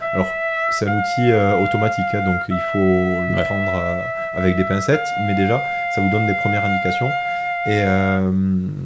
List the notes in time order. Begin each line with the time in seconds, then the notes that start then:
0.00 E5
0.86 F5
2.49 E5
4.92 F5